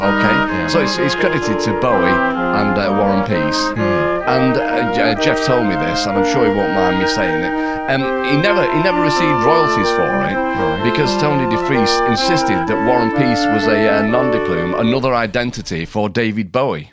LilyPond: <<
  \new Staff \with { instrumentName = "flute" } { \time 4/4 \tempo 4 = 128 dis''4 c''2 ais'4 | c''4 gis'4 ais'4 c''4 | d''4 dis''8. f''4~ f''16 dis''4 | f''2 g''2~ |
g''2 a''2~ | a''4 g''2 a''4~ | a''4 g''2 a''4 | f''4 e''4 d''2 | }
  \new Staff \with { instrumentName = "oboe" } { \time 4/4 ais'4 gis'2. | g'4 f'4 dis'8 cis'8 c'8 dis'8 | gis'4 g'8. gis'16 ais'8. gis'16 g'4 | c''4 ais'2.~ |
ais'4 c''2 d''4~ | d''2 c''2~ | c''8 d''16 e''16 d''4 c''8 ais'8 a'4~ | a'1 | }
  \new Staff \with { instrumentName = "clarinet" } { \time 4/4 dis'2 f'2 | c'2 ais4 dis'4 | f'4 ais8 dis'4 d'8 dis'4~ | dis'4 d'4 dis'2~ |
dis'4 g'4 f'2~ | f'2 e'4 f'4~ | f'2 e'2~ | e'8 d'4 cis'8 fis'2 | }
  \new Staff \with { instrumentName = "bassoon" } { \time 4/4 g4 gis8 g8 f8 dis8 d4 | e4 f4 g4 gis4 | f4 dis4 ais,4 dis4 | gis4 ais4 dis2 |
dis'4 c'4 f'8 e'8 d'8 c'8 | ais8 a8 ais8 g8 c'8 ais8 a8 g8 | f4 ais4 c'4 cis'4 | d'4 a4 d2 | }
>>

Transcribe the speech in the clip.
Okay, Yeah. so it's, it's credited to Bowie and uh, Warren Peace. Hmm. And uh, uh, Geoff told me this, and I'm sure he won't mind me saying it. Um, he never he never received royalties for it, Right. Because Tony DeFries insisted that Warren Peace was a uh, non de plume, another identity for David Bowie.